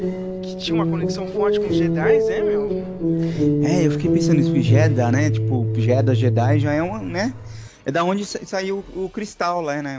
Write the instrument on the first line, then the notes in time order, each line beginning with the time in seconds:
tuba
0.00 F#3
0.67 E3
1.01 F#3
1.33 G#3
1.68 E3
2.02 A3
2.35 G#3
2.68 F#3
3.00 E3
3.36 D3
4.03 E3
4.66 A2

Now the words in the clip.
Que tinha uma conexão forte com os Jedi, né, meu? É, eu fiquei pensando nisso, Jeddah, né? Tipo, Jeddah, Jedi já é um, né? É da onde sa- saiu o, cristal lá, né?